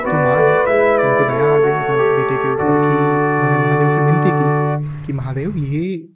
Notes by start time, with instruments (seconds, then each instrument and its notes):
0.00 tuba B3, trombone F#4, horn B4, trumpet D5
0.35 tuba A3
0.66 tuba G#3, trombone E4, trumpet E5
0.97 trumpet D5
1.29 tuba A3, horn A4, trumpet C#5
1.62 trombone F#4
1.97 trombone G4
2.58 tuba D3, trombone F#4, trumpet D5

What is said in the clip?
तो माँ है। उनको दया आ गई अपने बेटे के ऊपर कि उन्होंने महादेव से विनती की कि महादेव, ये